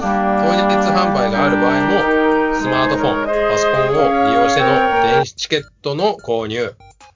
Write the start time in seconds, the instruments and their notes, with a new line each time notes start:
0.00 bassoon G3, clarinet A#3, oboe D4, flute G4
1.32 clarinet D4, oboe G4, flute A#4
1.96 bassoon D#3, clarinet D#4
2.59 bassoon G#3, oboe G#4, flute C5
2.96 oboe A#4, flute C#5
3.25 clarinet G#4, oboe C5, flute D#5
3.91 bassoon C#4, oboe C#5, flute F5
4.57 bassoon C4, clarinet A#4, flute G5
4.90 bassoon A#3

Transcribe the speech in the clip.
当日販売がある場合も、スマートフォン、パソコンを利用しての電子チケットの購入